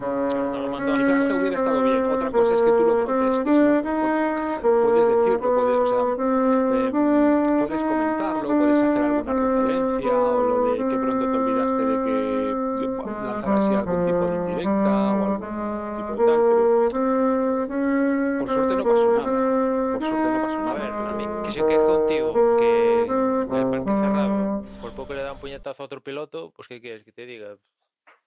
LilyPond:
\new Staff \with { instrumentName = "bassoon" } { \time 4/4 \tempo 4 = 78 cis4 cis'4 c'4 ais4 | c'8 d'8 dis'4 ais4 b4 | c'4 d'4 dis'4 d'4 | c'4 b4 c'2~ |
c'4 gis8 g8 f4 g4 | gis4 ais4 c'4 cis'4 | c'8 ais8 c'4 dis'4 gis4 | dis4 ais4 c'8 c8 g4 | }